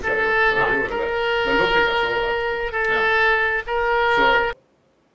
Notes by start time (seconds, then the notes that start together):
0.02 A4
0.90 A#4
2.71 A4
3.66 A#4